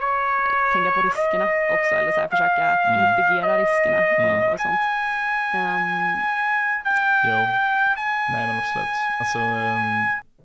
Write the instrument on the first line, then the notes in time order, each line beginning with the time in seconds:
trumpet
0.00 C#5
1.15 D#5
2.31 F5
3.42 D#5
4.57 G#5
6.84 G5
7.96 G#5